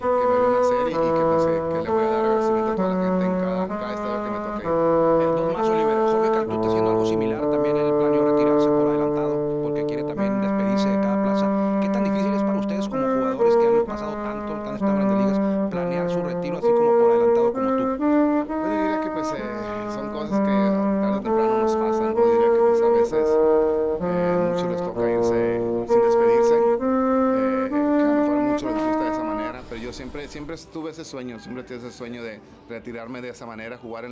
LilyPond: \new Staff \with { instrumentName = "bassoon" } { \time 4/4 \tempo 4 = 65 b4 e4 a4 fis4 | gis4 e4 a4 a,4 | d2. g4~ | g2 c'8 ais8 gis4 |
g4 f4 ais4 c'8 d'8 | dis'4 gis4 g4 a4 | ais4 dis4 f4 ais,4 | ais4 c'4 d'4 dis'4 | }